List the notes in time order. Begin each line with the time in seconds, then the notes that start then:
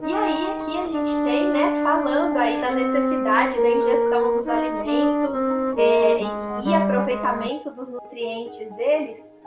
0.00 D#4
0.91 D4
2.67 C4
3.54 A#3
4.44 D#4
4.85 D4
5.32 C4
5.75 A#3
6.19 G#3
6.63 G3
7.07 G#3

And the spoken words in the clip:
E aí aqui a gente tem, né, falando aí da necessidade da ingestão dos alimentos é, e, e aproveitamento dos nutrientes deles,